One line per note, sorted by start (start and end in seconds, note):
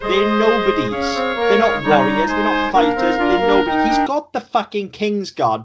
0.00 0.91 G#3
0.00 1.37 G#4
0.00 0.91 C5
0.00 0.91 D#5
0.91 1.13 C#4
0.91 2.27 C#5
0.91 1.81 F5
1.14 1.35 C4
1.35 1.58 A#3
1.35 1.81 A#4
1.59 1.81 G#3
1.81 2.25 G3
1.81 2.71 D#4
1.81 2.27 A#5
2.25 2.70 G#3
2.25 2.72 C5
2.25 2.73 G#5
2.72 2.95 A#3
2.72 2.94 D4
2.72 4.07 A#4
2.72 3.64 F5
2.95 3.18 C4
2.95 3.17 D#4
3.17 3.40 D4
3.17 3.40 F4
3.40 3.62 A#3
3.40 3.65 D4
3.65 3.87 D#4
3.65 4.07 D#4
3.65 4.07 G5
3.87 4.07 D4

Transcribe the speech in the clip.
They're nobodies. They're not warriors. They're not fighters. They're nobody. He's got the fucking King's Guard.